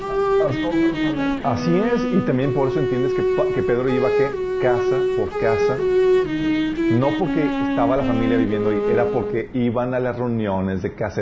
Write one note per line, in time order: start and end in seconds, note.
0.00 0.48 G4
0.49 0.71 D#4
0.71 0.93 E4
0.93 1.14 D#4
1.14 1.38 C#4
1.43 2.40 B3
2.42 3.88 F#4
3.88 4.32 G#4
4.32 5.29 F#4
5.31 5.78 G#4
5.78 6.25 F#4
6.25 6.74 D#4
6.76 7.00 E4
7.02 7.23 D#4
7.23 7.95 C#4
7.99 8.47 C4
8.47 9.44 G#3